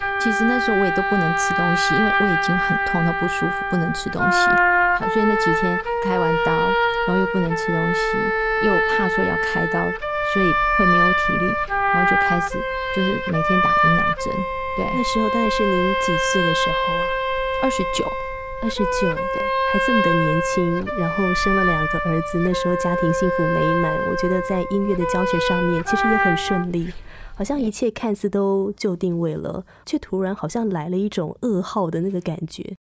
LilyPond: \new Staff \with { instrumentName = "oboe" } { \time 4/4 \tempo 4 = 72 g'1~ | g'4 f'4 a'4 ais'4~ | ais'4 a'2. | d''2 g'4 c''4 |
d''4 c''2.~ | c''2~ c''8 b'8 c''4~ | c''4 d''2 c''4~ | c''2 b'4 g'4 | }